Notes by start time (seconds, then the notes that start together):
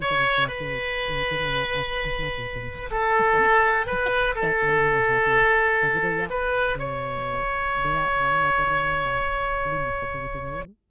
0.00 C#5
0.48 B4
2.90 A4
3.86 B4
4.35 A4
6.29 B4
6.79 C#5